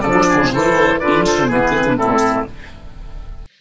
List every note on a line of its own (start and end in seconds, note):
0.00 0.54 F3
0.00 0.26 A4
0.00 0.48 D5
0.06 0.51 D4
0.29 0.53 G#4
0.51 1.01 E3
0.51 1.00 E4
0.51 1.00 A4
0.51 0.99 C5
0.99 1.48 D3
0.99 1.49 F4
0.99 1.24 B4
0.99 1.23 D5
1.25 1.47 A4
1.25 1.50 C5
1.47 1.97 E3
1.47 1.73 B3
1.47 1.95 G#4
1.47 1.97 B4
1.73 1.85 C4
1.85 1.96 D4
1.96 2.45 A2
1.96 2.45 C4
1.96 2.46 E4
1.96 2.45 A4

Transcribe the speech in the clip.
також, можливо, іншим відкритим просторам?